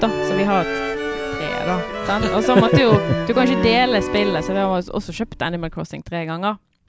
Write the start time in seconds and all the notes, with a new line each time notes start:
0.00 D3 F#4 D5 A5
0.46 C#4 A4 E5 G5
0.94 D4 D5 F#5
1.19 C#4
1.43 B3 B4
1.65 A3
1.91 G#3 E5
2.14 A#3 F#4 C#5
2.37 B3 B4 D5
2.62 C#5
2.83 E3 G4 D5
3.06 E4
3.31 F#3 C#4 A#4 C#5
3.56 D4
3.68 E4
3.79 B2 D4 F#4 B4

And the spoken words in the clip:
da. Så vi har tre, da. Sant? Og så måtte jo Du kan ikke dele spillet, så vi har også kjøpt Animal Crossing tre ganger.